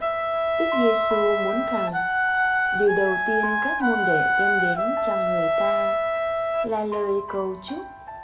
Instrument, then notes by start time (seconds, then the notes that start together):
clarinet
0.00 E5
1.92 F#5
2.87 G#5
3.81 F#5
4.76 E5